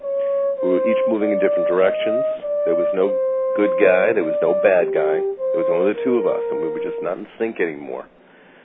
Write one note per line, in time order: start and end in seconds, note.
0.00 0.56 C#5
0.56 1.16 C5
1.18 1.78 D5
1.78 2.38 D#5
2.41 2.98 D5
2.98 4.18 C5
4.19 4.77 D5
4.77 5.37 G4
5.37 5.94 C5
5.94 7.14 A#4